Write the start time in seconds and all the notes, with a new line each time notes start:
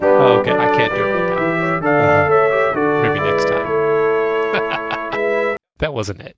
0.00 G3 B3 D4 G4
0.44 F#3 D4 A4 D5
0.89 G3 G4 B4
1.13 F3
1.34 E3 E5
1.59 C#5
1.80 D3 A4 D5 F5
2.26 A3 C#5 E5
2.50 G4
2.72 D3 F#4 A4 D5
3.17 G#3 E4 B4
3.63 A3 A4 C#5
5.10 G#3 B4 E5